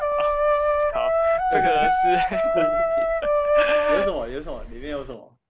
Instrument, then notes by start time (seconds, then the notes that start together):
flute
0.00 D5
0.92 E5
1.37 F#5
2.30 E5
3.22 D5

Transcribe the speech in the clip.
好，好，这个是毒品，有什么？有什么？里面有什么？